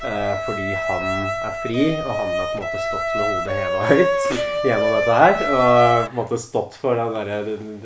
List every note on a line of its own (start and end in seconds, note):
0.00 1.73 E5
1.73 2.60 D#5
2.62 3.47 E5
3.47 4.34 C#5
4.35 5.21 D5
5.21 6.08 E5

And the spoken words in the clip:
fordi han er fri, og han har på en måte stått med hodet heva høyt gjennom dette her. Og på en måte stått for den derre